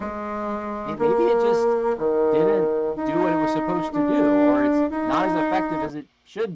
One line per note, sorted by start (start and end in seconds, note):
0.00 0.97 G#3
0.98 1.96 A#3
1.98 2.95 D#3
2.95 3.92 D#4
3.92 4.90 D4
4.90 5.88 D#4